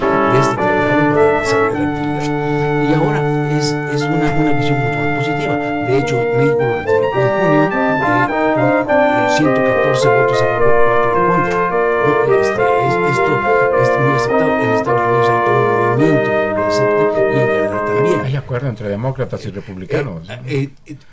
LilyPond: <<
  \new Staff \with { instrumentName = "trumpet" } { \time 4/4 \tempo 4 = 105 a'4 d''4 e''4 fis''4~ | fis''2. f''4~ | f''2.~ f''8 g''8 | a''16 ais''4~ ais''16 a''4 g''8 f''8 g''8~ |
g''8 dis''4 f''8 dis''8 d''4 c''8~ | c''8 d''4 dis''8 f''2 | d''4 dis''4 d''2 | dis''4 c''4 dis''4 c''4 | }
  \new Staff \with { instrumentName = "horn" } { \time 4/4 e'4 a'2.~ | a'1~ | a'2~ a'8 ais'4. | c''8 d''4 dis''8 f''8 ais'8 c''8 d''8~ |
d''8 c''2 ais'4. | a'8 ais'4. c''8 a'8 ais'8 c''8~ | c''8 ais'4 a'8 ais'2~ | ais'4 gis'4 ais'4 gis'4 | }
  \new Staff \with { instrumentName = "trombone" } { \time 4/4 cis'4 d'4. cis'8 d'4~ | d'1~ | d'1~ | d'8 g'4. f'8 dis'4 d'8~ |
d'8 g'4 f'2~ f'8~ | f'4. g'8 f'2~ | f'4 dis'4 f'2 | dis'1 | }
  \new Staff \with { instrumentName = "tuba" } { \time 4/4 g4 fis8 d8 a4 d4~ | d1~ | d4. d'4 ais4. | a8 g4 c'8 d'8 dis'8 d'8 c'8 |
b8 c'8 ais8 a4 ais4 f8~ | f8 ais8 a8 g8 a8 f8 g8 a8 | ais4 c'4 ais4 gis4 | g4 gis4 g4 gis4 | }
>>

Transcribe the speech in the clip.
de este tratado para desarrollar la actividad. Y ahora es, es una, una visión mucho más positiva. De hecho, México lo ratificó en junio eh, con 114 eh, votos a favor, 4 en contra. ¿No? Este, es, esto es muy aceptado. En Estados Unidos hay todo un movimiento para que se acepte y en Canadá también. Hay, acuerdo entre demócratas y republicanos eh, eh,